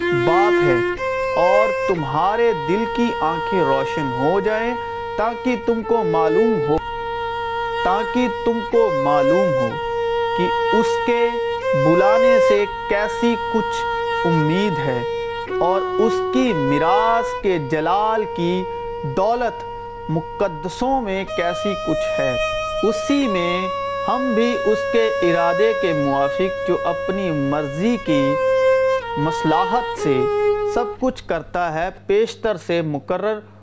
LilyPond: \new Staff \with { instrumentName = "violin" } { \time 4/4 \tempo 4 = 62 f'4 c''4 ais'2~ | ais'2 a'4 ais'4~ | ais'4 c''4 ais'2 | c''4 ais'2. |
fis'4 b'4 ais'2~ | ais'2 dis''2 | cis''1~ | cis''4 c''4 ais'4 gis'4 | }